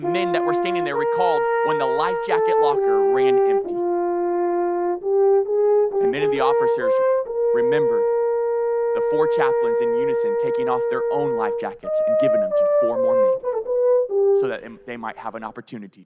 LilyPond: \new Staff \with { instrumentName = "horn" } { \time 4/4 \tempo 4 = 132 f'2 ais'2~ | ais'4 a'4 g'2 | f'2. g'4 | gis'4 g'8 gis'8 ais'4 c''4 |
ais'1~ | ais'1~ | ais'2 dis''4. d''8~ | d''8 c''4 b'16 a'16 b'4 g'4 | }